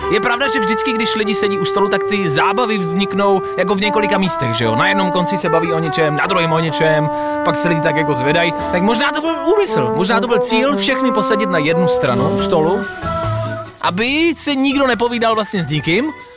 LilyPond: \new Staff \with { instrumentName = "trombone" } { \time 4/4 \tempo 4 = 149 g'4 a'2 g'4~ | g'1~ | g'4. d'4 e'4 d'8~ | d'4. a'8 g'8 fis'4 e'8~ |
e'8 d'2.~ d'8~ | d'2. e'4 | a4 g8 b8 a8 g8 c'4~ | c'4 b4 g2 | }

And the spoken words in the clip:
Je pravda, že vždycky, když lidi sedí u stolu, tak ty zábavy vzniknou jako v několika místech, že jo. Na jednom konci se baví o něčem, na druhém o něčem, pak se lidi tak jako zvedají. Tak možná to byl úmysl, možná to byl cíl všechny posadit na jednu stranu stolu, aby se nikdo nepovídal vlastně s nikým